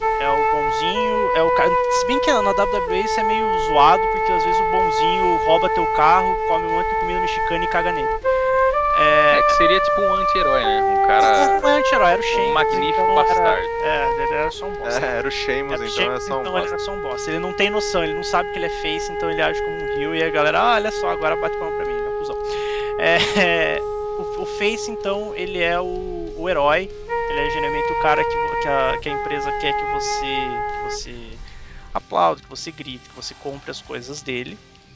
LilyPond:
\new Staff \with { instrumentName = "flute" } { \time 4/4 \tempo 4 = 62 a'4 b'2 a'4~ | a'1~ | a'8 c''8 d''2 g'4 | c''8 ais'8 a'4 ais'4 gis'4~ |
gis'1~ | gis'1~ | gis'1 | ais'2 gis'2 | }